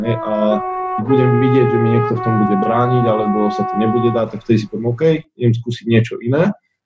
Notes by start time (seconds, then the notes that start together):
0.00 E4
0.50 F#4
1.08 G#4
2.14 F#4